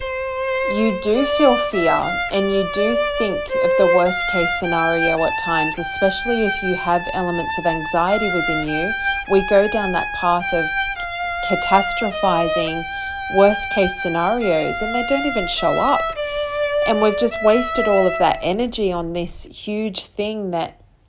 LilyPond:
\new Staff \with { instrumentName = "violin" } { \time 4/4 \tempo 4 = 104 c''2 d''4 e''8 f''8 | d''2 c''4 f''4 | g''4 a''4 g''2 | a''2 f''4 g''4 |
gis''2 g''4 f''4~ | f''4 dis''4 g''2~ | g''4 f''2 e''4 | d''2 e''2 | }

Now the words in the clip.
you do feel fear and you do think of the worst case scenario at times, especially if you have elements of anxiety within you. We go down that path of catastrophizing worst case scenarios and they don't even show up. And we've just wasted all of that energy on this huge thing that